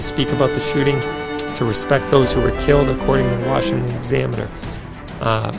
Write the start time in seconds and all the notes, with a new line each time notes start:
0.00 D3 D4 A4 F#5
1.69 B3 G4
2.13 D5
2.53 C4 E5
2.98 G3 B3 D5
3.18 F4
3.39 A3 C4 E4 C5
3.62 G3 E4